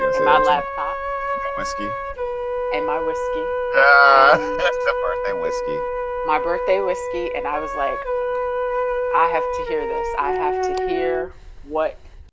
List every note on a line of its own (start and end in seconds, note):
0.00 0.54 C5
0.54 2.15 C#5
2.16 7.51 B4
7.51 8.05 C#5
8.05 9.65 B4
9.65 10.19 A#4
10.21 11.28 F#4